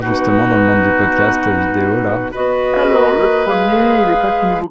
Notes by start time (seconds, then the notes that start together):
0.00 B2 D#4 F#4 B4
2.31 B3 F#4 B4 D#5
2.90 A#3
3.46 G#3 G#4 F5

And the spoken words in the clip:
justement, dans le monde du podcast vidéo, là. Alors, le premier, il n'est pas si nouveau